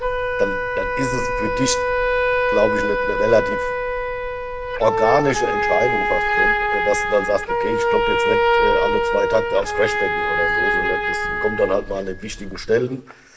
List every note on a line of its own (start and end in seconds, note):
0.00 4.80 B4
4.80 5.33 A4
5.33 7.48 G#4
7.48 9.62 A#4
9.64 11.78 G#4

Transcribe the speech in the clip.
dann, dann ist es für dich, glaube ich, eine, eine relativ organische Entscheidung fast schon, äh, dass du dann sagst, okay, ich kloppe jetzt nicht äh, alle zwei Takte aufs Crashbecken oder so, sondern das kommt dann halt mal an den wichtigen Stellen.